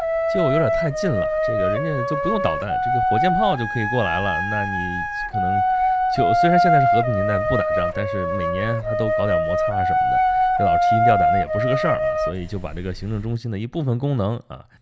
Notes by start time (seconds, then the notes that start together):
0.00 E5
0.89 D#5
1.74 C#5
2.66 F#5
3.53 G#5
5.30 F#5
6.15 F5
7.03 D#5
7.93 C#5
8.82 D#5
9.70 F#5
10.57 F5
11.46 D#5